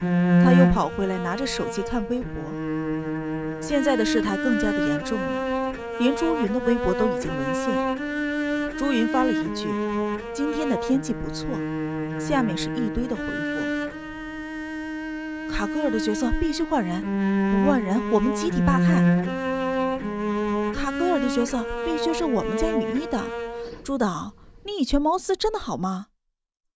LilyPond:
\new Staff \with { instrumentName = "cello" } { \time 4/4 \tempo 4 = 81 f4 ais2 dis4~ | dis4 dis'8. d'4 c'4 ais16~ | ais8. b4 c'4 d'4 dis'16~ | dis'8. gis4 ais4 dis4~ dis16~ |
dis4.~ dis16 d'4 dis'4~ dis'16~ | dis'2. g4 | gis4 f4 c'4 gis4 | cis'4 ais4 a4 ais4 | }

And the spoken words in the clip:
他又跑回来拿着手机看微博。现在的事态更加的严重了，连朱云的微博都已经沦陷。朱云发了一句：“今天的天气不错。”下面是一堆的回复：“卡格尔的角色必须换人，不换人我们集体罢看。”卡格尔的角色必须是我们家允一的。朱导，你以权谋私真的好吗？